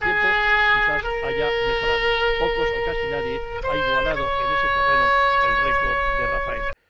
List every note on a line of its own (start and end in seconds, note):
0.00 1.03 G#4
1.03 3.62 A#4
3.63 4.14 C5
4.14 6.73 C#5